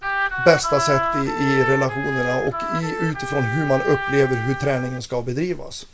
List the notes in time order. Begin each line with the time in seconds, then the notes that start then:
0.01 G4
0.30 F#4
0.62 E4
1.25 A4
1.88 G#4
2.51 E4
2.81 A4
3.14 G4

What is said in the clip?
bästa sätt i, i relationerna och i, utifrån hur man upplever hur träningen ska bedrivas.